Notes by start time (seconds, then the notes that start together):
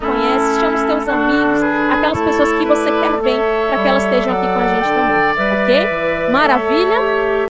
0.00 A3 C#4 E4 A4
1.06 D3 D4 F#4
1.60 G#4 B4
2.11 A3 E4 A4 C#5
2.64 B4 D5
3.20 A4 C#5 E5
3.75 G3
4.27 F#3 D5 F#5
4.79 D3 G5
5.35 G3 B4 E5
5.89 E3
6.40 A3 A4 C#5
6.97 G4